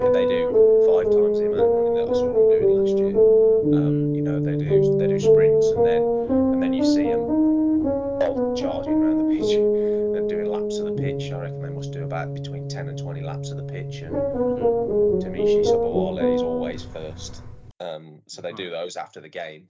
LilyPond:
\new Staff \with { instrumentName = "tuba" } { \time 4/4 \tempo 4 = 115 b4 a4 gis4 ais4 | b8 a8 g4 a4 d4~ | d4 g4 a4 ais4 | c'4 d'8 ais8 dis'4 cis'4 |
b8 cis'8 dis'4 gis2~ | gis4 cis2.~ | cis2. cis'8 b8 | ais8 gis8 fis8 gis8 ais8 fis8 b4 | }